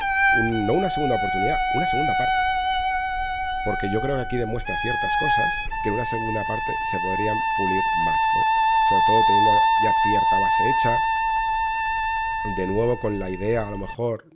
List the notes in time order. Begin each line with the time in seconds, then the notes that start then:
0.00 G5
0.51 F#5
4.64 G#5
5.70 A5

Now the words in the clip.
no una segunda oportunidad, una segunda parte. Porque yo creo que aquí demuestra ciertas cosas que en una segunda parte se podrían pulir más, ¿no? Sobre todo teniendo ya cierta base hecha, de nuevo con la idea a lo mejor